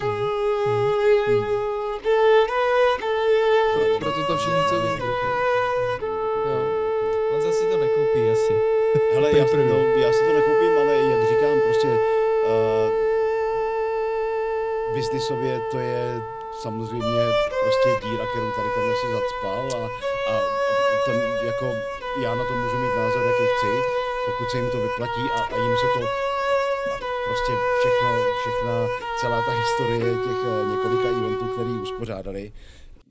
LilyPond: \new Staff \with { instrumentName = "violin" } { \time 4/4 \tempo 4 = 60 gis'2 a'8 b'8 a'4 | cis''4 b'4 a'2~ | a'1~ | a'1~ |
a'4 d''8 c''8 b'2 | cis''2 b'2~ | b'4 ais'8 b'8 cis''4 b'4~ | b'4 ais'4 fis'2 | }